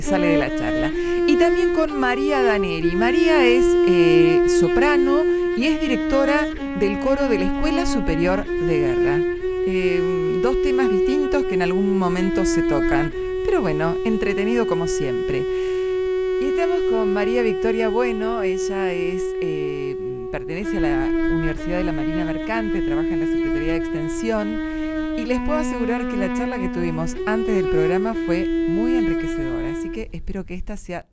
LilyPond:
\new Staff \with { instrumentName = "viola" } { \time 4/4 \tempo 4 = 64 d'8 dis'8 f'4 g'4 f'4~ | f'2 dis'4 cis'4~ | cis'4 f'4 fis'2~ | fis'4 e'4 fis'2~ |
fis'1~ | fis'2 e'4 dis'4 | e'2 dis'4 b4~ | b4 fis'4 e'2 | }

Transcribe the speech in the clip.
sale de la charla. Y también con María Daneri. María es eh, soprano y es directora del coro de la Escuela Superior de Guerra. Eh, dos temas distintos que en algún momento se tocan, pero bueno, entretenido como siempre. Y estamos con María Victoria Bueno, ella es, eh, pertenece a la Universidad de la Marina Mercante, trabaja en la Secretaría de Extensión y les puedo asegurar que la charla que tuvimos antes del programa fue muy enriquecedora, así que espero que esta sea